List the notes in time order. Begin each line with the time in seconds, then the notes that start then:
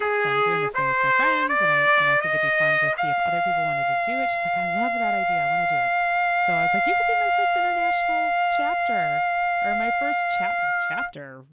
0.00 G#4
0.74 C5
1.48 D5
2.21 D#5
2.97 F5